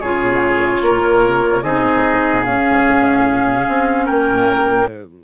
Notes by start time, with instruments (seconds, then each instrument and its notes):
0.00 bassoon C#3, clarinet F4, oboe G#4, flute C#5
0.81 bassoon A#3, oboe A#4
1.62 bassoon C4, clarinet D#4, oboe G#4, flute D#5
2.44 bassoon C#4, clarinet C#4, flute F5
3.68 bassoon C4
4.05 bassoon A#3, oboe A#4, flute G5